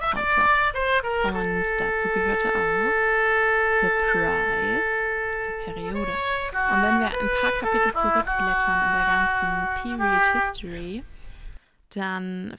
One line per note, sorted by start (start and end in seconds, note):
0.00 0.14 E5
0.15 0.73 D5
0.73 1.02 C5
1.03 1.31 A#4
1.33 5.94 A4
5.94 6.52 C#5
6.52 7.10 F#4
7.12 7.63 B4
7.63 7.92 A4
7.94 8.23 E4
8.25 9.98 F#4
9.98 10.55 G4